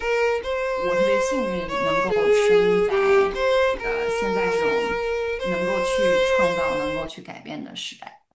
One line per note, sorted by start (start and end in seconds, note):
0.00 0.41 A#4
0.43 1.68 C5
1.68 2.09 C#5
2.09 2.90 G#4
2.90 3.32 G4
3.34 3.76 C5
3.79 5.39 A#4
5.39 7.05 C5